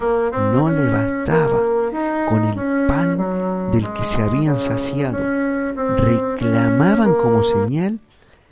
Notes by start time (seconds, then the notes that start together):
0.00 A#3
0.31 C4
0.64 C#4
1.29 A#3
1.91 D#4
2.55 C#4
3.17 F#3
3.81 G#3
4.44 C#3
5.11 C#4
5.75 C4
6.39 C#4
7.03 A#3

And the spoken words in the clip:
no le bastaba con el pan del que se habían saciado. Reclamaban como señal